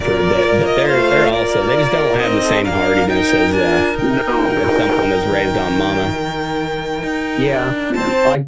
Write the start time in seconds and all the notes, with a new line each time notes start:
0.00 A#2 F4 A#4 D5
0.45 A#3
0.65 D#5
0.85 A3 C5 F5
1.31 A#3 A#4 D5
2.18 C4 D#4 D#5
2.43 A4
2.63 A#3 D4 A#4 F5
3.08 D#4 G5
3.51 D4 F4 G#5
3.93 D#4 G5
5.30 D#3
7.03 D#4
7.51 D4
7.93 C4 C5 A5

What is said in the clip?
for a bit, but they're they're also they just don't have the same hardiness as uh No. as something that's raised on mama. yeah, like